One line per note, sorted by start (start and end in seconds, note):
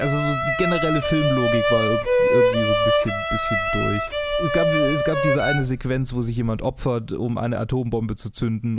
0.00 1.01 E5
1.01 2.04 D5
2.05 2.53 B4
2.53 3.04 D5
3.07 4.09 E5
4.11 5.12 D5
5.12 5.37 C#5
5.38 5.64 F#5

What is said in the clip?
Also so die generelle Filmlogik war irgendwie so ein bisschen, bisschen durch es gab, es gab diese eine Sequenz, wo sich jemand opfert, um eine Atombombe zu zünden.